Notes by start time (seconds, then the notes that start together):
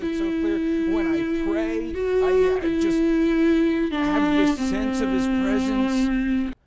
0.02 E4
1.94 F#4
2.61 E4
3.91 D4
4.57 C4